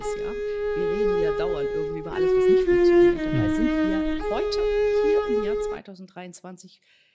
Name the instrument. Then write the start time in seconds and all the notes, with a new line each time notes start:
viola
0.00 G#4
2.13 F#4
2.66 F4
3.16 D#4
4.19 G#4